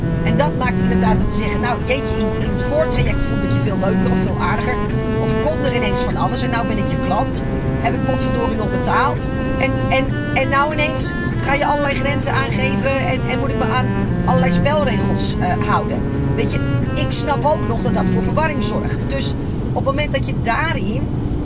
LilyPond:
\new Staff \with { instrumentName = "cello" } { \time 4/4 \tempo 4 = 98 e4 fis4 gis4 a4 | b4 cis'4 fis4 gis4 | a4 b4 c'2 | c4 c'4 b4 c'4~ |
c'8 d'8 e'8 c'8 f'8 e'8 d'8 c'8 | ais8 g8 c'8 ais8 a8 g8 f4 | g4 gis4 cis4 cis'8 c'8 | ais8 gis8 fis4 gis4 cis4 | }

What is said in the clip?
En dat maakt inderdaad dat ze zeggen, nou jeetje, in, in het voortraject vond ik je veel leuker of veel aardiger. Of kon er ineens van alles en nou ben ik je klant. Heb ik potverdorie nog betaald. En, en, en nou ineens ga je allerlei grenzen aangeven en, en moet ik me aan allerlei spelregels uh, houden. Weet je, ik snap ook nog dat dat voor verwarring zorgt. Dus op het moment dat je daarin